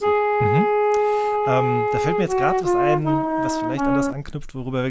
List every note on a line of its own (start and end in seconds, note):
0.00 2.25 G#4
2.25 2.61 F#4
2.61 2.99 F4
3.02 3.74 D#4
3.74 4.11 C#4